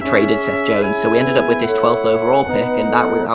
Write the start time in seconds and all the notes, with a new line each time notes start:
0.00 C#4 G#4 E5
0.78 E4 G#5
1.23 B3
1.63 A3 C#5 F#5
2.46 B3 D#4 B4
2.87 A4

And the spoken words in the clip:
traded Seth Jones. So we ended up with this 12th overall pick. And that was, I